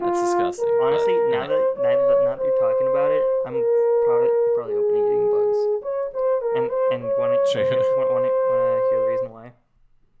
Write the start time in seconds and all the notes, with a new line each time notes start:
0.00 F4
0.57 A#4
1.47 C5
1.76 C#5
2.37 C5
3.50 A#4
4.65 G#4
5.81 C#5
6.13 C5
6.41 A#4
6.68 C5
7.00 C#5
7.55 C5